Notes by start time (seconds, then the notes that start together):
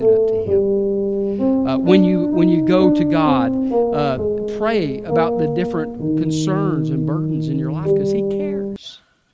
0.00 A3
0.47 G3
1.38 C4
1.85 D4
2.32 D#4
2.80 D4
3.25 C4
3.70 A#3
4.17 G#3
5.08 A#3
5.99 D#3
7.84 G3